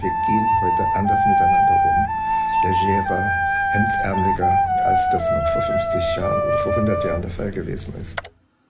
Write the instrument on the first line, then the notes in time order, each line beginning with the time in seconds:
flute
0.00 A5
1.03 G5
2.06 A5
3.04 G5
4.11 A5
4.40 G5
4.66 F#5
5.18 E5
6.20 D5